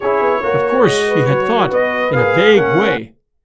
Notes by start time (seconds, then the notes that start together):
0.00 C#4 E4 G#4 C#5
0.20 B3
0.38 A#3 F#4 C#5
0.83 G#3 D#5
1.07 B4
1.25 F#3 C#5
1.50 A#4
1.68 B3 B4 D#5
2.12 A#3 G#4 F5
2.36 G#3
2.53 A#3 C#4 A#4 F#5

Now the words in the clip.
Of course, he had thought, in a vague way,